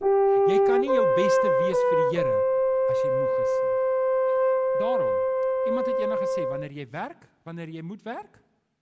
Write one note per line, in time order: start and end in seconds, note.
0.01 0.86 G4
0.86 1.71 C5
1.71 2.14 B4
2.14 6.70 C5